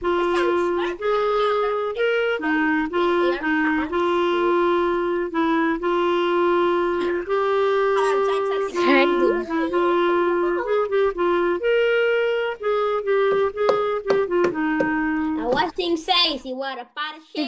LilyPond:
\new Staff \with { instrumentName = "clarinet" } { \time 4/4 \tempo 4 = 124 f'2 gis'2 | ais'4 dis'4 f'4 dis'4 | f'2. e'4 | f'2. g'4~ |
g'2 f'4. e'8 | f'2 gis'8 g'8 f'4 | ais'2 gis'4 g'4 | gis'4 g'8 f'8 dis'2 | }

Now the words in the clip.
das ist ja am 12. Ich bin ja richtig dumm. Ich bin älter als du. Aber am 22. Zehn. Juli. Ja. And what thing says he what about a shit?